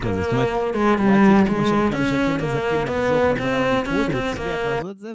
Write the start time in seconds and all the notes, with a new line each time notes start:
0.02 A#3
0.74 G#3
0.97 G3
1.48 G#3
1.92 C#4
2.39 A#3
2.87 B3
3.38 C4
3.85 C#4
4.12 C4
4.36 A#3